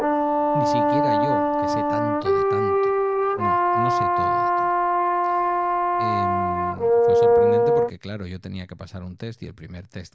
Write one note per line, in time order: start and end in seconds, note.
0.00 2.24 D4
2.24 3.38 G4
3.39 6.77 F4
6.77 7.90 A#3